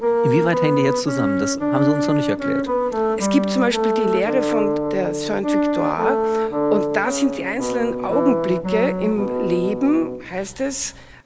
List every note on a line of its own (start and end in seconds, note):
0.00 0.49 A#3
0.49 1.02 B3
1.05 1.58 C#4
1.58 2.38 D4
2.38 2.64 C#4
2.65 2.91 B3
2.91 3.17 A3
3.18 3.71 G3
3.71 4.23 A3
4.23 5.42 D3
5.42 5.95 D4
5.96 6.49 A3
6.49 7.02 D3
7.02 7.55 C#3
7.56 8.08 B2
8.08 8.61 E3
8.63 9.14 F#3
9.14 10.20 B2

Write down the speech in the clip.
Inwieweit hängen die jetzt zusammen? Das haben Sie uns noch nicht erklärt. Es gibt zum Beispiel die Lehre von der Saint-Victoire und da sind die einzelnen Augenblicke im Leben, heißt es,